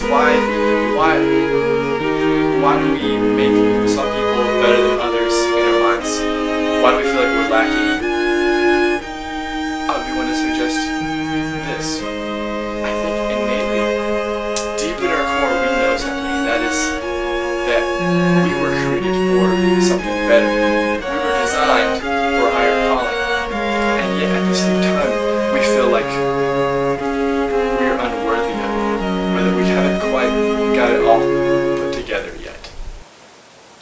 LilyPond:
<<
  \new Staff \with { instrumentName = "violin" } { \time 4/4 \tempo 4 = 60 b'4 ais'2 gis'4 | dis''4 d''4 dis''4 f''8 fis''8 | gis''4 g''2. | dis''2. f''4 |
fis''4 gis''2 ais''4 | gis''4 fis''4 f''4 fis''8 f''8 | dis''2 f''2~ | f''4 dis''2 cis''4 | }
  \new Staff \with { instrumentName = "violin" } { \time 4/4 ais'8 gis'4. g'4 dis'4 | b'4 ais'4 gis'2 | ais'1 | c''2. cis''8 c''8 |
cis''1 | c''4 cis''8 dis''8 f''8 dis''8 cis''4~ | cis''4 c''4 cis''4 gis'4 | ais'2 gis'2 | }
  \new Staff \with { instrumentName = "viola" } { \time 4/4 b8 dis'8 e'8 ais8 dis'8 cis'8 b4 | gis'8 fis'8 f'4 dis'4 cis'8 dis'8 | f'4 dis'2.~ | dis'4 gis'2. |
cis'8 dis'8 f'2 fis'8 f'8 | dis'4 ais'4 gis'4 ais'4~ | ais'4 gis'2 cis'4~ | cis'2 c'4 f'4 | }
  \new Staff \with { instrumentName = "cello" } { \time 4/4 gis4 cis4 dis4 gis,4 | gis4 ais4 c'4 cis'4 | d'4 dis'2 dis4 | gis2. cis'4 |
ais2 f8 cis8 fis4 | gis4 ais8 c'8 cis'8 c'8 ais8 gis8 | fis4 gis4 cis4 cis'8 c'8 | ais8 gis8 fis4 gis4 cis4 | }
>>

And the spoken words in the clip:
Why why why do we make some people better than others in our minds? Why do we feel like we're lacking? I would be one to suggest this. I think innately, deep in our core, we know something, and that is that we were created for something better. We were designed for a higher calling. And yet, at the same time, we feel like we are unworthy of it, or that we haven't quite got it all put together yet.